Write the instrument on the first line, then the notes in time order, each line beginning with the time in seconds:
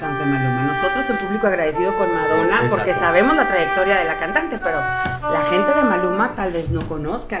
oboe
0.00 G4
1.73 A4
2.87 G4
4.60 F#4
5.21 D4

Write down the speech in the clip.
fans de Maluma. Nosotros en público agradecido con Madonna, Eh, porque sabemos la trayectoria de la cantante, pero la gente de Maluma tal vez no conozca